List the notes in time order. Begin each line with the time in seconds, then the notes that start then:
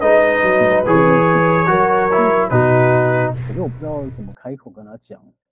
0.00 G#3 D#4 B4 D#5
0.42 F#3
0.86 E3 G#4 C#5
1.66 F#3 F#4 A#4
2.11 E4
2.49 B2 D#4 F#4 B4